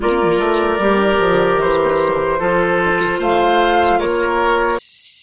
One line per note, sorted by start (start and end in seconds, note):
0.00 0.39 A#3
0.00 0.80 F4
0.00 2.39 A#4
0.00 1.60 D5
0.39 0.78 A3
0.78 1.18 G3
0.78 2.39 G4
1.19 1.59 F3
1.60 2.40 E3
1.60 3.20 C5
2.39 3.20 F3
2.39 4.79 F4
2.39 3.18 A4
3.18 4.00 A3
3.18 3.98 C5
3.18 3.99 F5
3.99 4.79 A#3
3.99 4.79 A#4
3.99 4.79 C#5